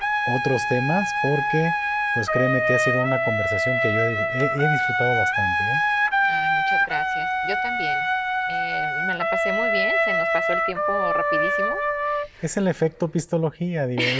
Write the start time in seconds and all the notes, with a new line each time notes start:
0.00 G#5
2.27 D#5
3.04 E5
4.58 F#5
5.33 G#5
6.11 G5
6.89 F#5
9.19 E5
10.75 D5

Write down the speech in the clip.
otros temas, porque pues créeme que ha sido una conversación que yo he, disfrutado bastante. ¿eh? Ay, muchas gracias. Yo también. Eh, me la pasé muy bien, se nos pasó el tiempo rapidísimo. Es el efecto pistología, digo,